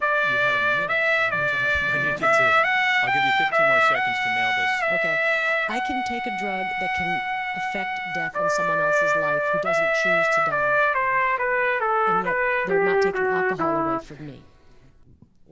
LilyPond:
\new Staff \with { instrumentName = "trumpet" } { \time 4/4 \tempo 4 = 137 d''2 e''4 d''4~ | d''4 e''4 fis''4 g''4 | e''4 fis''2 e''4~ | e''4 fis''2.~ |
fis''2. d''4~ | d''2 e''2 | d''4 c''4 b'4 a'4 | b'4 g'4 fis'4 e'4 | }